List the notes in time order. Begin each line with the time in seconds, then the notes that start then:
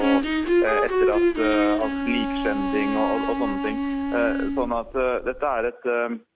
0.00 C#4
0.23 D#4
0.47 F4
0.66 G#4
0.89 F#4
1.13 F4
1.35 D#4
1.80 C#4